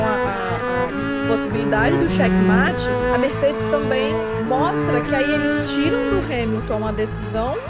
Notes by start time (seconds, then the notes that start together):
0.00 B3
0.31 A#3
0.59 B3
0.89 C#4
1.50 C#3
2.06 F#3
2.68 B3
3.27 A3
4.45 D3
5.06 D4
5.65 C#4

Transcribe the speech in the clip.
a, a, a possibilidade do checkmate, a Mercedes também mostra que aí eles tiram do Hamilton a decisão.